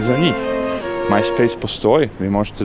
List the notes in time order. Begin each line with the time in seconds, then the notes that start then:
0.00 A3 C4 C5 F5
0.43 D#5
0.79 A#3 F4 A#4 C#5